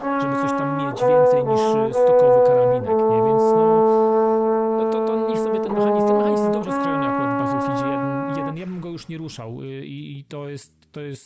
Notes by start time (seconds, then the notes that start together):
0.00 C#4
0.98 B3
1.43 A3
1.90 B3
2.84 A3
5.71 G#3
6.65 C#4